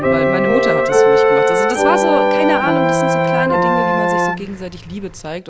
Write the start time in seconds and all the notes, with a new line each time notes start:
0.00 C4 G4 C5 E5
0.45 A#3
0.88 A3 A4 F#5
1.74 G3 D4 B4 G5
2.61 E3 E4 C5
3.48 F3 F4 A5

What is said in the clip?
weil meine Mutter hat das für mich gemacht. Also das war so, keine Ahnung, das sind so kleine Dinge, wie man sich so gegenseitig Liebe zeigt